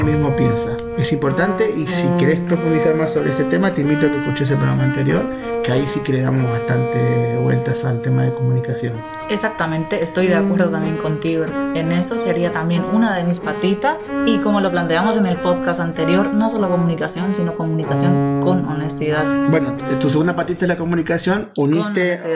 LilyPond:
\new Staff \with { instrumentName = "double bass" } { \time 4/4 \tempo 4 = 94 ais2 fis4 f4 | ais4 c'4 d'4 dis'8 d'8 | c'8 ais8 gis4 ais2~ | ais2 dis'2 |
g4 gis4 cis'8 c'8 ais8 gis8 | fis4 gis4 cis'4 c'8 ais8 | c'4 cis'4 fis4 gis4 | cis2 cis'4 c'4 | }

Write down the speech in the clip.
mismo piensa. Es importante y si querés profundizar más sobre ese tema, te invito a que escuches el programa anterior, que ahí sí que le damos bastante vueltas al tema de comunicación. Exactamente, estoy de acuerdo también contigo en eso, sería también una de mis patitas. Y como lo planteamos en el podcast anterior, no solo comunicación, sino comunicación con honestidad. Bueno, tu segunda patita es la comunicación, uniste,